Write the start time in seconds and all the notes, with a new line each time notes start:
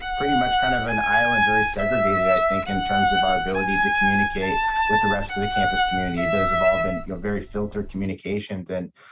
0.00 F#5
0.87 G#5
1.78 E5
2.65 F#5
3.53 G#5
4.40 A5
5.28 F#5
6.16 E5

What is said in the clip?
pretty much kind of an island, very segregated, I think, in terms of our ability to communicate with the rest of the campus community. Those have all been, you know, very filtered communications, and